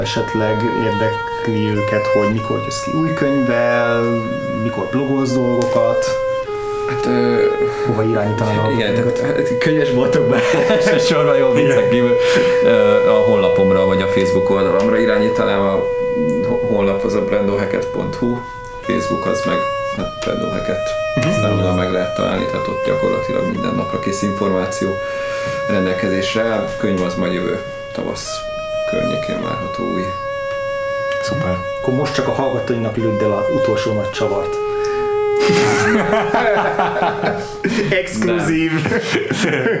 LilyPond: \new Staff \with { instrumentName = "violin" } { \time 4/4 \tempo 4 = 51 ais'4. c''8 cis''2~ | cis''8 c''4 gis'4. ais'8 b'8~ | b'1~ | b'1 |
cis''4 dis''2 c''4 | cis''1 | dis''4 cis''2. | c''4 gis'2. | }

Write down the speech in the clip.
esetleg érdekli őket, hogy mikor jössz ki új könyvvel, mikor blogolsz dolgokat, Hát, ö, hova irányítanak igen, tehát hát könyvesboltokban elsősorban jó viccek kívül a honlapomra vagy a Facebook oldalamra irányítanám. A honlap az a brandohacket.hu, Facebook az meg hát brandohacket. Aztán oda meg lehet találni, tehát ott gyakorlatilag minden napra kész információ rendelkezésre. áll. A könyv az majd jövő tavasz környékén várható új. Szuper. Akkor most csak a hallgatóinak lőd el az utolsó nagy csavart. Exkluzív.